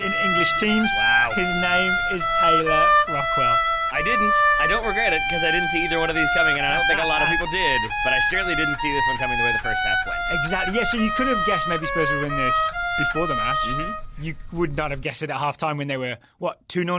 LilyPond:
\new Staff \with { instrumentName = "oboe" } { \time 4/4 \tempo 4 = 137 e''4. f''8 g''4 f''4~ | f''4 e''4 d''4 e''4~ | e''4 d''2 g''4~ | g''2 f''4 g''4 |
gis''4 ais''4 gis''4 f''4 | ais''4 gis''4 fis''4 f''4 | fis''8 f''8 dis''2 cis''4 | dis''4 f''4 dis''2 | }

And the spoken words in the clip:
in English teams. Wow. His name is Taylor Rockwell. I didn't. I don't regret it because I didn't see either one of these coming, and I don't think a lot of people did. But I certainly didn't see this one coming the way the first half went. Exactly. Yeah, so you could have guessed maybe Spurs would win this before the match. Mm-hmm. You would not have guessed it at half time when they were, what, 2 0